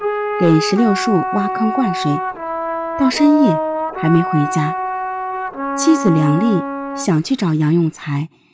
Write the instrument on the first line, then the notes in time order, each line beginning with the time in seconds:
trombone
0.00 G#4
0.76 F#4
2.35 E4
3.14 D#4
3.94 F#4
5.52 C#4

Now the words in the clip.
给石榴树挖坑灌水，到深夜还没回家。妻子梁丽想去找杨永才，